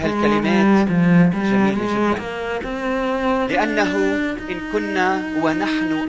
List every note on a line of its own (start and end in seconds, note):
0.02 0.43 G#3
0.43 0.86 G3
0.88 1.32 F3
1.33 1.74 G3
1.74 2.17 G#3
2.17 2.60 A#3
2.63 3.49 C4
3.49 4.36 D4
4.38 6.08 D#4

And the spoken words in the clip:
هالكلمات الجميلة جدا. لأنه إن كنا ونحن